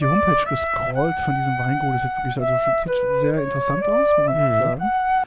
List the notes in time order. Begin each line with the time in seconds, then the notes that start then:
0.00 D5
0.45 E5
0.94 F#5
2.38 E5
2.86 B4
3.34 C#5
3.81 D5
4.27 E5
4.78 F#5